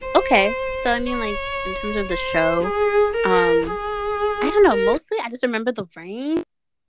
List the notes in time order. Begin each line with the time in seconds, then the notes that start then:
0.01 C5
1.05 C#5
2.10 C5
2.62 G#4
3.13 A#4
3.65 G#4
4.71 A#4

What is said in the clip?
Okay. So I mean, like in terms of the show, um, I don't know. Mostly, I just remember the rain.